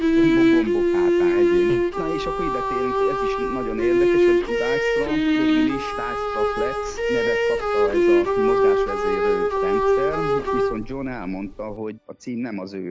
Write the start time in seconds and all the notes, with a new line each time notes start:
0.00 E4
0.65 F4
1.92 G4
3.78 F4
4.47 A#4
5.06 D#4
5.68 G#4
6.97 A#4
7.60 G#4
7.93 F4
8.25 G4
8.87 G#4
9.50 G4
10.12 G#4
10.45 G4